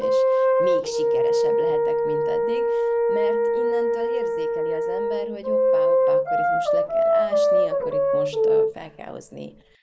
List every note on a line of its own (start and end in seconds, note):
0.00 0.83 C5
0.84 5.42 A#4
5.43 6.25 C5
6.25 6.66 F5
6.66 6.87 D5
6.89 7.30 E5
7.30 7.70 D5
7.70 7.80 C#5
7.80 7.90 B4
7.90 8.32 C#5
8.33 8.74 A4